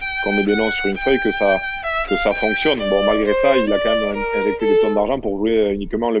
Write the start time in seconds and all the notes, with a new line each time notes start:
0.00 G5
0.48 F#5
0.95 G5
1.83 E5
2.08 F5
2.30 G5
2.79 D5
3.25 C5
3.67 D5
4.13 A#4
4.59 A4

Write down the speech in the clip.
qu'on met des noms sur une feuille que ça, que ça fonctionne. Bon, malgré ça, il a quand même injecté des tonnes d'argent pour jouer uniquement le